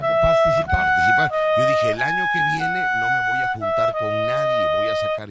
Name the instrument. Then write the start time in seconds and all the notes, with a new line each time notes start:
clarinet
0.00 E5
0.66 F#5
1.30 D#5
1.96 G#5
2.58 F#5
3.60 E5
3.92 D#5